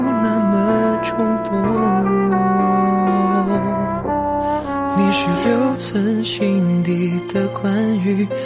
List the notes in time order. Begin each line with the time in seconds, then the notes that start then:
0.00 E4
1.74 F#4
2.05 G4
2.31 F#4
3.46 E4
4.05 D4
4.63 C#4